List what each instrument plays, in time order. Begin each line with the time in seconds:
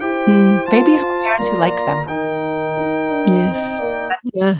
0.00 tuba E4, trombone G4, horn C5, trumpet G5
0.66 trombone F4, tuba F4, trumpet A5
1.37 tuba A#3, horn D5, trumpet A#5
2.06 tuba D#3, trombone D#4, horn A#4, trumpet G5
2.77 tuba D#4
3.09 tuba D4
3.44 tuba C4, horn D#5
3.77 tuba A#3, horn D5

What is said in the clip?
Mm. Babies want parents who like them. Yes. Yeah.